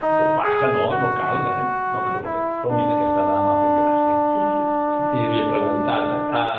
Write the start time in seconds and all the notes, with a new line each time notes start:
0.01 D#4
0.43 G#4
0.90 F#4
2.24 E4
2.68 D4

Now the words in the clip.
o passa, no, no cal, eh? no cal res. Però mira, aquesta dama m'ha fet gràcia. I li he preguntat a